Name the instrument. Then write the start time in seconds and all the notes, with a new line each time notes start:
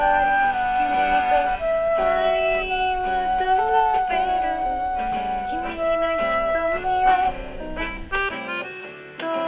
flute
0.00 G5
0.52 F#5
1.59 E5
2.63 F#5
5.75 E5
6.81 F#5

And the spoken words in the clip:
り君とタイムトラベル。君の瞳は遠